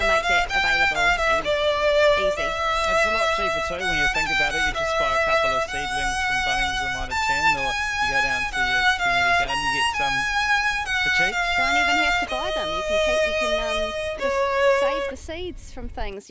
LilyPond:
\new Staff \with { instrumentName = "violin" } { \time 4/4 \tempo 4 = 127 e''8 f''8 g''4 f''8 e''8 d''4~ | d''4 e''2. | fis''8. a''16 g''8 fis''8 e''2 | fis''2. a''4 |
gis''2 fis''4 f''4 | ais''4 gis''2 fis''4 | f''2 dis''2~ | dis''2 cis''2 | }